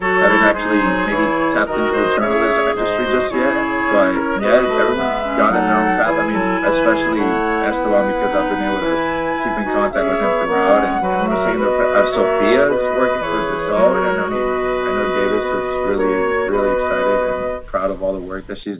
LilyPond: <<
  \new Staff \with { instrumentName = "flute" } { \time 4/4 \tempo 4 = 109 cis''4 c''4 cis''4 dis''4 | e''4 dis''4 cis''2 | dis''4 e''4 fis''4 gis''4~ | gis''4 fis''2. |
gis''2 e''4 fis''4~ | fis''8 e''8 dis''4 e''4 dis''4 | cis''2 dis''2~ | dis''4 cis''4 dis''2 | }
  \new Staff \with { instrumentName = "oboe" } { \time 4/4 a'4 gis'2 ais'8 c''8 | cis''4 c''4 gis'4. ais'8 | b'2 a'4 gis'8 a'8 | b'8 gis'8 cis''4 b'2~ |
b'2 cis''2 | b'8 ais'8 b'4 cis''4 b'4~ | b'4 ais'4 b'2~ | b'4 cis''4 b'2 | }
  \new Staff \with { instrumentName = "clarinet" } { \time 4/4 fis'8 e'8 dis'4 e'4 fis'4 | gis'4. fis'8 e'2 | fis'4 b8 cis'8 dis'4 e'4~ | e'2. dis'4 |
e'4. fis'8 gis'4 cis'4 | fis'1 | gis'4 fis'2.~ | fis'1 | }
  \new Staff \with { instrumentName = "bassoon" } { \time 4/4 fis4 gis8 fis8 e4 dis4 | cis4 gis,4 cis4 cis'4 | b8 a8 gis4 fis4 e8 fis8 | e4 a4 b2 |
e4 e'8 dis'8 cis'8 b8 ais8 gis8 | fis4 b4 ais4 b4 | e4 fis4 b,2 | b4 ais4 b2 | }
>>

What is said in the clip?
haven't actually maybe tapped into the journalism industry just yet, but yeah, everyone's got in their own path. I mean, especially Esteban because I've been able to keep in contact with him throughout, and everyone's taking their. Uh, Sophia's working for the Zone, and I mean, I know Davis is really, really excited and proud of all the work that she's